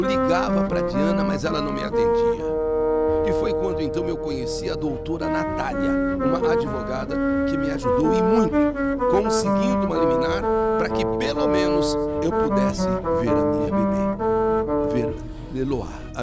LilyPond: \new Staff \with { instrumentName = "bassoon" } { \time 4/4 \tempo 4 = 127 c'4 g8 f8 g4 gis4 | ais4 dis2.~ | dis2. dis'4 | cis'4 c'8 ais8 gis4 cis'4~ |
cis'8 b8 a4 d'8 cis'8 b8 a8 | g4 e4 a4 a,4 | d2 a8 g8 fis8 e8 | d4 g4 a4 d4 | }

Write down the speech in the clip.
ligava para Diana, mas ela não me atendia. E foi quando então eu conheci a doutora Natália, uma advogada que me ajudou e muito, conseguindo uma liminar para que pelo menos eu pudesse ver a minha bebê, ver Leloá, a